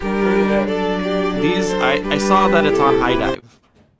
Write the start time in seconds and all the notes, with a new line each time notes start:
0.00 G3 D4 G4 A#4
0.66 F#3 A4 D5
1.03 G4
1.36 A4
1.67 C5
2.02 G3 G4 B4
2.69 C3 E4 A4
3.05 B4
3.23 C5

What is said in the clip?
Where are they at? These, I, I saw that it's on HIDIVE.